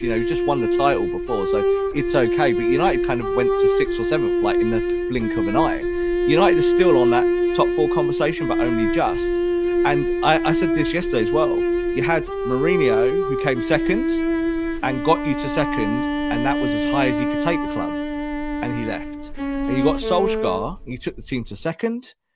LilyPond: \new Staff \with { instrumentName = "viola" } { \time 4/4 \tempo 4 = 93 f'2 g'4 f'4~ | f'4 g'4 f'2 | e'4 f'2.~ | f'4 e'4 f'2 |
e'4 f'2 g'4~ | g'4 e'2 d'4~ | d'1~ | d'2 cis'4 a4 | }